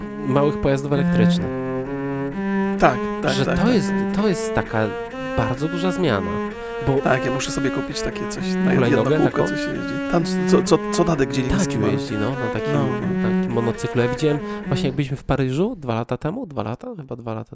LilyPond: \new Staff \with { instrumentName = "cello" } { \time 4/4 \tempo 4 = 129 gis2 f4 c4 | cis4 g4 gis4 g8 f8 | g4 a4 ais4 c'4 | cis'4 gis4 ais4 c'4 |
cis'4 a8 gis8 fis4 b8 cis'8 | d'4 cis'4 fis4 gis4 | cis2 cis'8 b8 a8 gis8 | fis4 gis8 ais8 b8 ais8 gis8 fis8 | }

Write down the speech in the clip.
małych pojazdów elektrycznych. Tak, tak. Że tak, to, tak, jest, tak, to jest taka bardzo duża zmiana. Bo... Tak, ja muszę sobie kupić takie coś na jedno kółko, taką? co się jeździ. Tam, co, co, co Dadek Dzieliński tak, jeździ, no, na takim, no, no. takim monocyklu. Ja widziałem, właśnie jak byliśmy w Paryżu dwa lata temu, dwa lata, chyba dwa lata